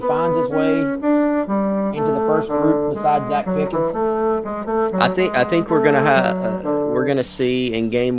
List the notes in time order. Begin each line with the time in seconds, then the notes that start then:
0.00 B3
0.49 C#4
1.01 D4
1.47 G3
1.95 A3
2.47 D3
2.93 G#3
3.45 F#3
3.71 E3
3.92 A3
4.44 G#3
4.65 A3
4.91 F#3
5.16 G#3
5.68 A3
6.14 F#3
6.62 D3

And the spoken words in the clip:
finds his way into the first group besides Zach Pickens? I think I think we're gonna have uh, we're gonna see in game